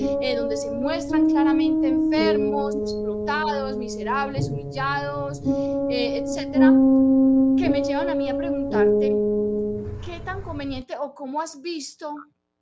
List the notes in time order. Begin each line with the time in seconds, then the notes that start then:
0.00 C#4
1.09 D#4
2.18 G#3
4.37 C#3
5.44 C#4
6.54 C4
7.66 C#4
8.70 G#3